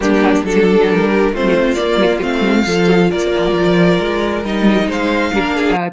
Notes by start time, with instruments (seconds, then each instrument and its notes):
0.00 cello G3, viola A#3, violin D4 G4
0.42 cello F#3, viola D4, violin A4
0.90 cello G3, violin A#4
1.09 violin G4
1.31 cello A3, viola C4, violin F4 C5
1.74 viola A#3, cello A#3, violin D5
2.21 cello A3, viola C4, violin F5
2.65 cello F3, viola F4, violin A4
3.10 cello A#3, violin A#4 D5
3.58 cello F3
3.99 cello G#3
4.43 cello G3, viola D#4, violin D#5
4.86 cello G#3, violin C5 F5
5.33 cello A#3, viola D4, violin A#4
5.55 violin G#4